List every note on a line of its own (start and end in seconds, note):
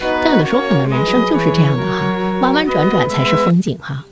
0.00 0.42 B3
0.00 0.44 D#4
0.00 0.88 F#4
0.00 0.44 B4
0.42 0.84 A#3
0.42 0.88 C#4
0.42 0.88 C#5
0.84 1.06 G#3
0.84 1.76 G#4
0.84 1.74 B4
0.84 1.33 D#5
1.08 1.30 F#3
1.33 1.76 E3
1.33 2.65 C#5
1.74 2.65 F#3
1.74 3.09 F#4
1.74 2.62 A#4
2.65 3.08 B3
2.65 3.51 B4
2.65 3.08 D#5
3.08 3.51 G#3
3.08 3.51 B3
3.08 3.51 E5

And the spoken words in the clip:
但有的时候可能人生就是这样的哈，弯弯转转才是风景哈。